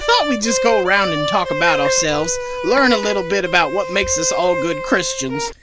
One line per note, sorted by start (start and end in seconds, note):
0.00 0.40 D5
0.44 0.85 C5
0.85 1.44 D5
1.44 2.06 C5
2.07 3.43 B4
3.43 5.29 C5
5.29 5.49 A#4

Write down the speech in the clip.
thought we'd just go around and talk about ourselves, learn a little bit about what makes us all good Christians,